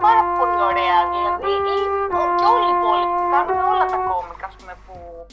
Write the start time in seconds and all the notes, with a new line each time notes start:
0.00 F4
1.42 G4
2.10 F4
3.48 F#4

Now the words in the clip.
πάρα πολύ ωραία. Δηλαδή, ή, ο- και όλοι οι υπόλοιποι που κάνουν όλα τα κόμικα, ας πούμε, που,